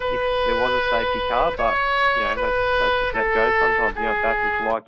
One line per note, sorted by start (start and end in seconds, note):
0.00 1.57 B4
1.57 2.36 C#5
2.36 3.13 B4
3.13 3.92 A4
3.95 4.74 G#4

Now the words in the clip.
if there was a safety car, but you know that's that's just how it goes. Sometimes you know Bathurst like